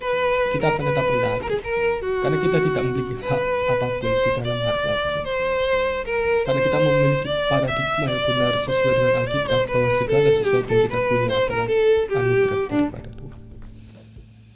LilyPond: \new Staff \with { instrumentName = "violin" } { \time 4/4 \tempo 4 = 149 b'4. ais'8 b'4. ais'16 gis'16 | ais'4 fis'2. | b'2 c''4 d''4~ | d''4 c''2 ais'4 |
c''2 d''4 e''4 | d''4. c''4. d''8 c''8 | b'4 a'4 g'8 a'8 b'4 | c''8 ais'8 a'4 g'4. d'8 | }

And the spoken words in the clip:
Kita akan tetap rendah hati, karena kita tidak memiliki hak apa pun di dalam harta tersebut. Karena kita memiliki paradigma yang benar sesuai dengan Alkitab bahwa segala sesuatu yang kita punya adalah anugerah daripada Tuhan.